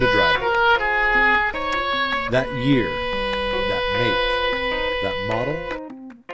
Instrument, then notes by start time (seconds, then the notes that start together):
oboe
0.00 B4
0.41 A#4
0.79 G#4
1.53 C#5
2.33 B4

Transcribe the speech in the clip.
to drive on. That year, that make, that model,